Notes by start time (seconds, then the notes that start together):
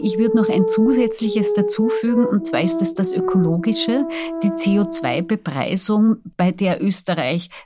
0.00 A4
1.20 G#4
1.74 A4
2.05 B4
2.37 E4
2.95 F#4
3.55 E4